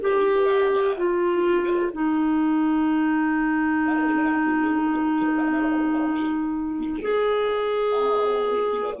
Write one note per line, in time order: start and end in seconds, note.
0.00 0.96 G4
0.96 1.92 F4
1.92 7.00 D#4
7.01 8.95 G#4